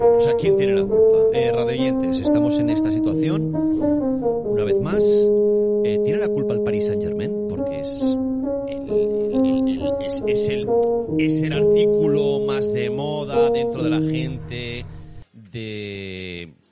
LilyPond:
\new Staff \with { instrumentName = "tuba" } { \time 4/4 \tempo 4 = 135 ais4 g4 a4 ais4 | c'4 d'4 dis'4 dis4 | dis'8 d'8 c'8 ais8 gis8 g8 gis4~ | gis1~ |
gis4 cis'4 c'4 cis'4 | gis4 c'4 cis'4 gis4 | ais4 dis4 gis2~ | gis2 ais4 dis4 | }